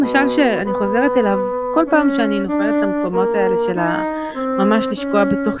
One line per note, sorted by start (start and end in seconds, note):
0.00 0.62 B2
0.64 1.85 B3
1.85 2.47 C#4
2.47 3.09 D4
3.12 3.74 A#3
3.74 4.34 D#4
4.34 4.95 C4
4.95 5.57 C#4